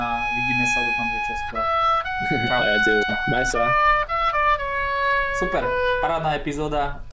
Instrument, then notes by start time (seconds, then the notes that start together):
oboe
0.00 G#5
1.54 E5
2.04 F#5
3.54 D5
4.08 E5
4.32 D5
4.57 C#5
5.60 B4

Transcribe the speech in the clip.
vidíme sa, dúfam, že čoskoro. Čau. A ja tebe. Maj sa. Super, parádna epizóda.